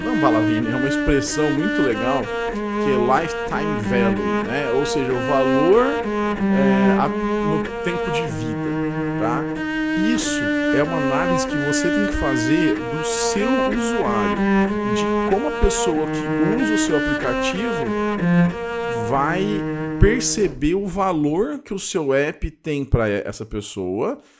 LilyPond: \new Staff \with { instrumentName = "cello" } { \time 4/4 \tempo 4 = 94 dis'4 d'4 dis'8 d'8 c'8 ais8 | gis4 ais8 gis8 g8 gis8 ais4 | c'4 ais8 gis8 g4 gis4 | ais4 dis2 dis'4 |
d'4 c'4 d'4 dis'4 | ais4 c'8 ais8 gis8 g8 gis4 | ais4 dis4 dis'8 d'8 c'8 ais8 | gis8 f8 ais4 dis2 | }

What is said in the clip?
Não palavrinha, né? É uma expressão muito legal, que é lifetime value, né? Ou seja, o valor é, a, no tempo de vida, tá? Isso é uma análise que você tem que fazer do seu usuário, de como a pessoa que usa o seu aplicativo vai perceber o valor que o seu app tem para essa pessoa